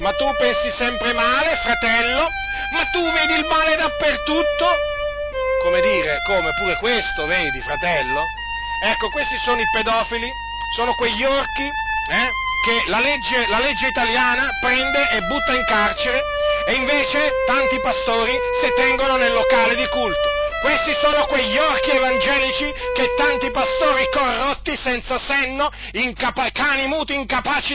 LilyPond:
\new Staff \with { instrumentName = "violin" } { \time 4/4 \tempo 4 = 79 d''4 dis''4 f''4 g''4 | f''8 dis''8 d''2 c''4 | f''4 g''4 a''4 ais''4 | a''4 ais''2 a''4 |
c'''4 ais''4 a''4 g''8 f''8 | e''4 d''4 c''2 | b'4 c''4 d''4 e''8 d''8 | c''2 b'4 c''4 | }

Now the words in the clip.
Ma tu pensi sempre male, fratello? Ma tu vedi il male dappertutto? Come dire, come pure questo, vedi, fratello? Ecco, questi sono i pedofili, sono quegli orchi eh, che la legge, la legge italiana prende e butta in carcere e invece tanti pastori si tengono nel locale di culto. Questi sono quegli orchi evangelici che tanti pastori corrotti, senza senno, incapa- cani muti incapaci